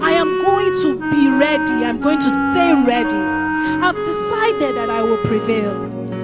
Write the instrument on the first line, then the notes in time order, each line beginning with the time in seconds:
clarinet
0.00 F#4
0.97 D#4
1.96 C#4
2.91 D#4
3.91 G#4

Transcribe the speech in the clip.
I am going to be ready. I'm going to stay ready. I've decided that I will prevail.